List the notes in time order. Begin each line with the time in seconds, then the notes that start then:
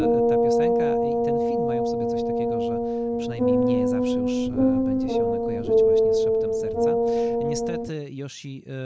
0.00 A#3
3.38 B3
4.56 C4
5.07 A#3
5.66 A3
6.74 A#3